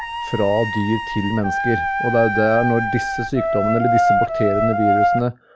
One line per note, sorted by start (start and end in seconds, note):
0.00 1.42 A#5
1.42 3.31 G5
3.34 3.79 E5
3.79 4.26 F5
4.26 4.73 E5
4.73 5.20 F5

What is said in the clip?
fra dyr til mennesker. Og det er der når disse sykdommene eller disse bakteriene, virusene,